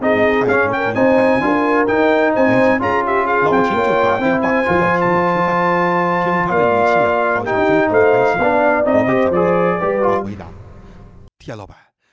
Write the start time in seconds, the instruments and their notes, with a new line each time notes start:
0.00 tuba C4, trombone D#4, horn G#4, trumpet D#5
0.47 tuba C#4, trombone C#4, trumpet F5
0.72 horn A#4, trumpet G5
0.94 tuba C4, trombone D#4, horn C5, trumpet G#5
1.41 tuba D4, trombone F4, horn A#4
1.87 trombone D#4, tuba D#4, trumpet G5
2.33 tuba C4, horn C5, trumpet G#5
2.79 tuba C#4, trombone F4, horn G#4, trumpet A#5
3.05 horn G4, trumpet E5
3.24 horn G#4, trumpet F5
3.49 tuba C4, trumpet G5
3.73 tuba A#3, horn C#5
4.19 tuba C4, trombone E4, horn C5
4.41 trumpet G#5
4.65 tuba F3, trombone F4
5.00 trumpet A5
6.50 tuba A#3, horn D5, trumpet F5
7.44 trombone D#4, horn G4, trumpet G5
7.57 tuba D#4
7.89 tuba A3, horn C5, trumpet F5
8.38 tuba B3, trombone D4, horn D5
8.84 tuba C4, trombone D#4, trumpet D#5
9.07 trombone G4, horn C5
9.30 tuba F3, trombone G#4, trumpet D5
9.78 tuba G3, trombone G4, horn B4
10.01 trombone F4